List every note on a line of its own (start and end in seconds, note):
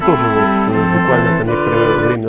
0.00 0.35 A3
0.00 1.45 C4
0.00 0.70 E4
0.00 0.71 A4
0.35 0.71 G3
0.71 1.08 F3
0.71 1.45 A4
0.71 1.43 C5
1.08 1.44 E3
1.44 2.15 D3
1.44 2.15 F4
1.44 2.15 B4
1.44 2.15 D5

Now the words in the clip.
тоже вот э, буквально там некоторое время